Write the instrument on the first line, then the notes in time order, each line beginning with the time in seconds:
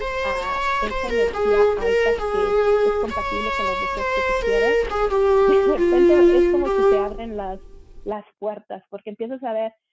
viola
0.00 C5
0.43 C#5
0.89 C5
1.09 A#4
1.33 G#4
1.81 A#4
2.18 G#4
3.10 C#5
3.98 C5
4.42 A#4
4.89 G#4
5.10 G4
5.77 F4
6.64 G4